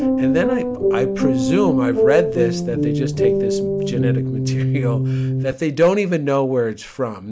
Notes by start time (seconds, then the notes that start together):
0.00 C4
0.39 B3
0.81 G3
1.19 C4
1.94 A3
2.34 F3
2.73 D3
3.17 G3
3.94 C3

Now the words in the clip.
And then I, I presume, I've read this, that they just take this genetic material that they don't even know where it's from.